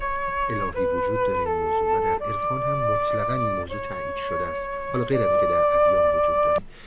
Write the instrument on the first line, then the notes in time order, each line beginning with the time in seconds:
flute
0.00 C#5
0.74 B4
1.45 A4
2.20 D5
3.69 C#5
5.12 D5